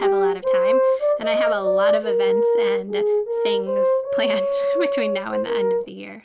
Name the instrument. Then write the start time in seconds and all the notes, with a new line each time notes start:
horn
0.00 G4
0.42 C5
1.00 D5
1.21 D#5
1.63 D5
2.03 A#4
2.88 G#4
3.26 A#4
3.65 C5
4.03 C#5
5.29 C5
5.46 A#4